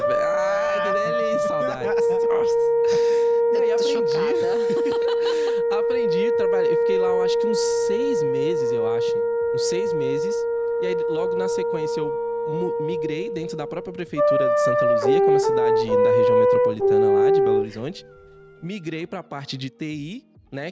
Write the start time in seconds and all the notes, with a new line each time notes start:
0.00 D5
1.80 A#4
14.15 D5
15.02 G4
15.43 A4
15.88 B4
16.79 G4